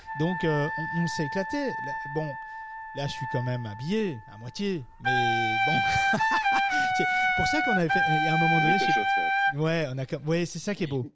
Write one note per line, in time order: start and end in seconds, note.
0.00 5.04 A5
5.04 6.16 G5
6.18 6.43 A5
6.43 6.70 G5
6.70 7.82 F#5
7.88 9.56 G5